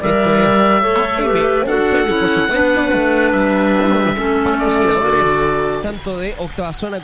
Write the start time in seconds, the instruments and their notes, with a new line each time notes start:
0.00 cello G3, clarinet A#4 D5, oboe E5
0.81 cello A3, clarinet A4 C#5
1.22 clarinet G4 B4
1.65 cello D4, clarinet F#4 A4, oboe F#5
2.07 cello C#4, clarinet E4
2.48 cello B3, clarinet D4 B4
2.92 cello A3
3.32 cello G3, oboe E5
4.15 cello A3, clarinet C#4 A4
4.58 oboe D5
5.00 cello D3, clarinet F#4